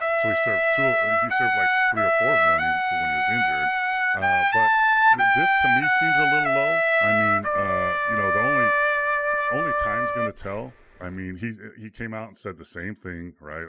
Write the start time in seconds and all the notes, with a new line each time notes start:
0.00 E5
1.30 F#5
1.96 E5
2.58 F#5
4.21 G5
4.52 A5
5.18 G5
5.82 F#5
6.45 E5
7.44 D5